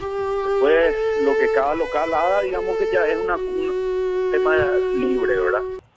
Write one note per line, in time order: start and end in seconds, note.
0.00 0.81 G4
0.81 1.64 A4
1.67 2.50 B4
2.51 3.34 A4
3.34 5.79 F#4